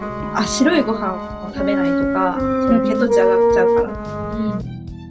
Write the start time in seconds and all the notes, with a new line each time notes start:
0.00 G#3
1.54 C#4
2.33 C4
3.08 A#3
3.85 G#3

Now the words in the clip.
あ白いご飯を食べないとか血糖値上がっちゃうから、うん。